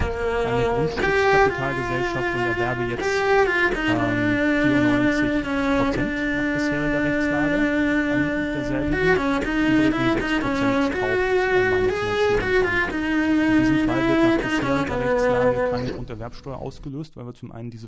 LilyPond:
\new Staff \with { instrumentName = "cello" } { \time 4/4 \tempo 4 = 121 ais2 g'4 f'4~ | f'2 g'4 f'8 dis'8 | d'2. cis'4 | d'1~ |
d'2 fis'8 cis'8 dis'4 | e'8 dis'8 cis'4 fis'2 | gis'4 fis'8 f'8 dis'2 | e'4 dis'8 cis'8 b2 | }